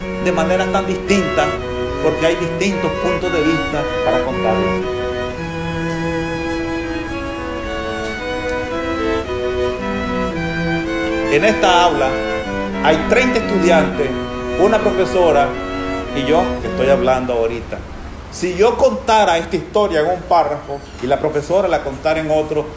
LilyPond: <<
  \new Staff \with { instrumentName = "violin" } { \time 4/4 \tempo 4 = 112 cis''2 e''4 dis''4~ | dis''4 cis''4 fis''4 dis''4 | cis''4 dis''4 gis''2~ | gis''2~ gis''16 fis''4.~ fis''16~ |
fis''16 e''4 dis''4 e''4 g''8.~ | g''16 fis''8 g''16 a''16 g''8 fis''2 e''16~ | e''2 dis''2~ | dis''4 e''4 dis''4 cis''4 | }
  \new Staff \with { instrumentName = "violin" } { \time 4/4 ais'2 cis''4 b'4~ | b'4 ais'8 b'8 cis''4 b'4 | ais'4 b'2.~ | b'4~ b'16 cis''2 b'8.~ |
b'8. a'8 b'2~ b'8.~ | b'16 c''4 b'4 c''4 b'8 ais'16~ | ais'16 b'8. ais'4 fis'2~ | fis'1 | }
  \new Staff \with { instrumentName = "viola" } { \time 4/4 fis'1~ | fis'2 cis'4 dis'8 e'8 | fis'2 e'2~ | e'2.~ e'16 dis'8.~ |
dis'16 e'4 fis'4 b4 e'8.~ | e'2.~ e'16 d'8 cis'16~ | cis'16 b8. cis'4 b2~ | b4 cis'4 b4 ais4 | }
  \new Staff \with { instrumentName = "cello" } { \time 4/4 fis2 ais,4 b,8 cis8 | dis8 e8 fis8 gis8 ais4 b4 | fis4 b4 e2 | e'8. dis'8 cis'8 b8 a4 b8.~ |
b16 c'4 b4 g8 fis8 e8.~ | e16 a4 b4 a4 g8.~ | g4 fis4 b,2 | b4 ais4 b4 fis4 | }
>>